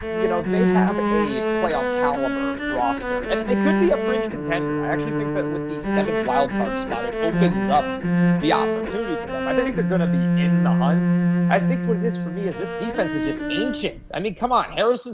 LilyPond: \new Staff \with { instrumentName = "cello" } { \time 4/4 \tempo 4 = 139 a4 fis4 gis4 a4 | b4 cis'4 d'8 cis'8 b8 a8 | g4 a4 d2~ | d4. g8 a8 b8 g8 c'8 |
ais8 a8 f8 g8 c'8 f4 a8~ | a8 ais4 c'4 f4.~ | f1~ | f4 ais4 dis'4 d'4 | }